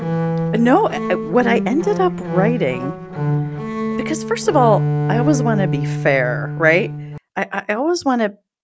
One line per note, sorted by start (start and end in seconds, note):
0.00 0.90 E3
0.91 1.36 A3
1.38 1.80 G3
1.80 2.25 F3
2.26 2.70 E3
2.70 3.15 F#3
3.15 3.57 D3
3.57 4.47 A3
4.49 7.18 D3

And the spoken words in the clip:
No, what I ended up writing, because first of all, I always want to be fair, right? I I always want to,